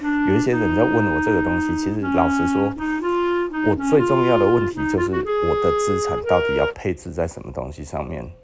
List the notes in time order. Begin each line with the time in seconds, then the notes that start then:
0.00 D4
0.49 D#4
1.99 C#4
2.75 D#4
3.00 F4
3.50 D#4
3.76 C#4
3.97 F4
4.74 D#4
4.96 F4
5.10 F#4
5.24 G#4
6.23 A#4